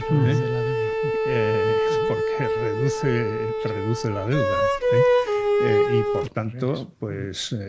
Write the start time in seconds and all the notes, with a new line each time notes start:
0.00 A4
4.31 C#5
4.81 B4
5.26 G#4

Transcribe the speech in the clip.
Reduce ¿eh? la deuda. Eh, porque reduce, reduce la deuda. ¿eh? y por tanto, pues